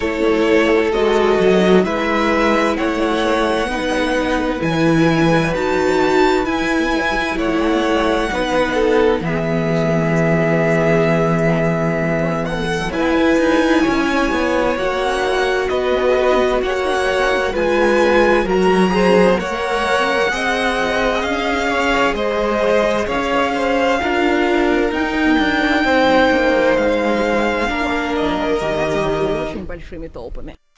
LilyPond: <<
  \new Staff \with { instrumentName = "violin" } { \time 4/4 \tempo 4 = 65 cis''4 dis''4 e''4 fis''4~ | fis''4 gis''4 a''4 gis''4 | fis''2 e''2~ | e''4. fis''8 gis''2 |
fis''4 dis''4 fis''4 gis''4 | ais''4 fis''2 f''4 | dis''4 f''2 g''4~ | g''4 f''4. dis''4. | }
  \new Staff \with { instrumentName = "violin" } { \time 4/4 a'2 b'4 cis''4 | b'1 | cis''4 b'8 a'8 gis'2~ | gis'4. a'8 b'4 cis''4~ |
cis''4 b'4 cis''4 b'4 | ais'8 c''8 cis''4 dis''4. cis''8 | c''4 cis''8 c''8 ais'2 | c''2 ais'2 | }
  \new Staff \with { instrumentName = "viola" } { \time 4/4 e'4 fis'4 e'2 | dis'4 e'4 fis'4 e'4~ | e'4 dis'4 b2~ | b2 e'2 |
fis'2. f'4 | fis'8 gis'8 ais'4 gis'2~ | gis'2 f'4 dis'4~ | dis'2 d'4 g'4 | }
  \new Staff \with { instrumentName = "cello" } { \time 4/4 a4 gis8 fis8 gis4 a4 | b4 e4 dis'4 e'4 | a4 b4 e2~ | e2 e'8 dis'8 cis'8 b8 |
ais4 b4 ais4 gis4 | fis4 ais4 c'4 cis'4 | gis4 cis'4 d'4 dis'8 d'8 | c'8 ais8 gis4 ais4 dis4 | }
>>